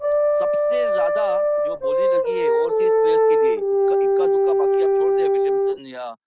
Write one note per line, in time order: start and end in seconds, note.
0.00 1.76 D5
1.80 2.24 C5
2.24 2.68 A#4
2.68 3.56 A4
3.57 5.77 G4